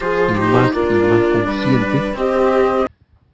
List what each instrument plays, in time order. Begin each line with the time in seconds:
0.00 bassoon F3, cello F4, viola G#4, flute C5
0.34 cello D#4, viola G4
0.70 bassoon A#3, cello D4, viola F4, flute D5
1.44 bassoon G3, viola B4
2.13 cello C4, bassoon C4, viola G4, flute D#5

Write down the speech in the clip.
y más y más consciente